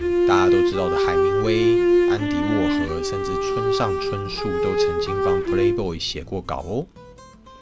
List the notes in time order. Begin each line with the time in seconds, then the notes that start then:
0.00 F4
0.73 G4
1.45 F4
2.19 D4
2.87 G4
4.36 G#4
5.06 G4
5.46 F4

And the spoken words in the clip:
大家都知道的海明威、安迪沃荷，甚至村上春树都曾经帮 Playboy 写过稿哦。